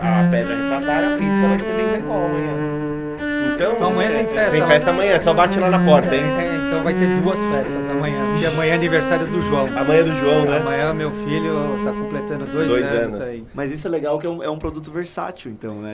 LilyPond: \new Staff \with { instrumentName = "cello" } { \time 4/4 \tempo 4 = 149 f4 cis'4 d'4 g4 | a4 d2. | d'4 a2 b4 | c'8 ais8 gis8 g8 f4 c'4 |
cis'4 fis4 gis4 cis4 | gis4 ais4 c'4 gis4 | cis'4 c'4 ais4 gis4~ | gis2. cis'4 | }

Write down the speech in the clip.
a pedra refratária, a pizza vai ser dentro da Ivó amanhã. Então, então amanhã é, tem festa. Tem festa amanhã, só bate lá na porta, é, hein? É, então vai ter duas festas amanhã. Porque amanhã é aniversário do João. Amanhã é do João, né? Amanhã meu filho está completando dois, dois anos, anos, aí. Mas isso é legal que é um, é um, produto versátil, então, né?